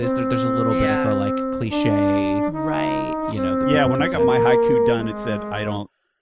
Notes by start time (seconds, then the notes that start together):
0.00 C4
1.70 D4
2.52 D#4
3.34 C4
4.15 A#3
4.96 G#3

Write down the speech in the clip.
Is there? There's a little bit of a like cliche, right? you know. That Yeah, people when I got sense. my haiku done, it said I don't